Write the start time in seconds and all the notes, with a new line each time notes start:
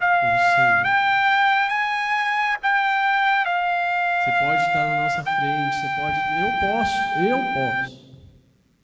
0.00 F5
0.84 G5
1.68 G#5
2.62 G5
3.45 F5
5.25 G5